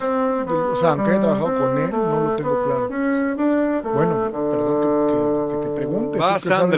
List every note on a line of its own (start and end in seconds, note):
0.00 0.46 C4
0.46 0.94 B3
0.96 1.43 G3
1.43 1.90 C4
1.90 2.38 A3
2.42 2.89 B3
2.89 3.36 C#4
3.36 3.83 D4
3.83 4.31 A3
4.31 6.22 D3